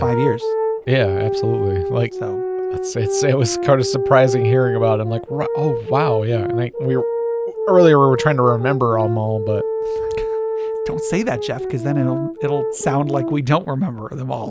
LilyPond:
\new Staff \with { instrumentName = "horn" } { \time 4/4 \tempo 4 = 143 ais'4 a'4 g'2~ | g'4 fis'2 g'4 | f'4 g'2. | f'8 ais'4. a'4 f'4 |
ais'2 a'4 ais'4 | a'8 g'8 f'4 a'2~ | a'2. gis'8 fis'8 | e'4. a'4 gis'8 e'4 | }